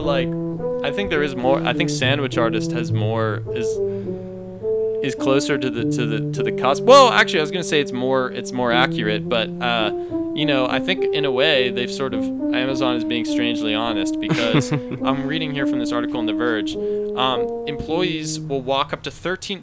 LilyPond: \new Staff \with { instrumentName = "tuba" } { \time 4/4 \tempo 4 = 104 e4 b4 fis8 e8 d8 b,8 | e4 a,4 a8 g8 fis4 | a4 d'4 d4 g4~ | g2. e4 |
f4 f'8 e'8 d'8 c'8 g'4 | g4 c'8 d'8 dis'4 d'4 | dis'4 b4 c'4 d'4 | dis'4 gis4 ais4 dis4 | }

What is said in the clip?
like I think there is more. I think sandwich artist has more is is closer to the to the to the cusp. Well, actually, I was gonna say it's more it's more accurate, but uh, you know, I think in a way they've sort of Amazon is being strangely honest because I'm reading here from this article in The Verge. Um, employees will walk up to 13.